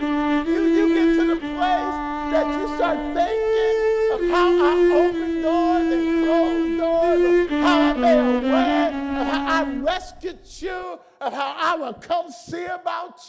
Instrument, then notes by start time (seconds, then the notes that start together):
viola
0.00 D4
0.45 E4
1.41 D4
3.26 A4
4.19 F4
5.13 E4
7.01 F4
7.49 D4
7.95 B3
8.42 C4
8.65 D4
8.89 C#4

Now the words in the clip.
You, you get to the place that you start thinking of how I open doors and close doors, of how I made a way, of how I rescued you, of how I will come see about